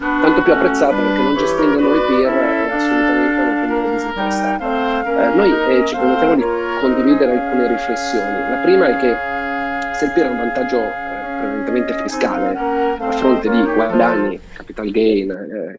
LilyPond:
<<
  \new Staff \with { instrumentName = "flute" } { \time 4/4 \tempo 4 = 134 b'4 fis'4 b'4 cis''4 | d''4 e''4 f''2~ | f''4~ f''16 g''4 f''4.~ f''16~ | f''16 dis''4 f''4 cis''4 dis''8.~ |
dis''16 f''2.~ f''8.~ | f''1~ | f''2 dis''4 gis''8 f''8 | fis''4 f''8 dis''8 cis''4 c''4 | }
  \new Staff \with { instrumentName = "oboe" } { \time 4/4 fis'2 b'4. ais'8 | b'4 a'2.~ | a'16 ais'2 c''4 ais'8.~ | ais'4~ ais'16 c''4 ais'4. gis'16~ |
gis'1~ | gis'1~ | gis'1 | ais'4 c''4 f'8 g'8 a'4 | }
  \new Staff \with { instrumentName = "clarinet" } { \time 4/4 d'4 cis'4 d'4 g'4 | fis'4 e'4 d'2~ | d'4~ d'16 dis'4 c'4 cis'8.~ | cis'16 dis'8 cis'8 c'4 f'4 dis'8.~ |
dis'16 cis'2.~ cis'8.~ | cis'1~ | cis'2. dis'4 | cis'4 c'4 cis'8 dis'8 f'4 | }
  \new Staff \with { instrumentName = "bassoon" } { \time 4/4 b4 a4 g4 e4 | b4 cis'4 d'2~ | d'16 ais4 g4 a4 ais8.~ | ais4~ ais16 a4 ais4 c'8.~ |
c'16 cis'2 cis4.~ cis16~ | cis1~ | cis4 cis'2 c'4 | ais4 a4 ais4 f4 | }
>>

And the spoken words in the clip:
tanto più apprezzata perché non gestendo noi peer è assolutamente un'opinione disinteressata. Eh, noi eh, ci permettiamo di condividere alcune riflessioni. La prima è che se il PIR ha un vantaggio eh, prevalentemente fiscale a fronte di guadagni, capital gain, eh,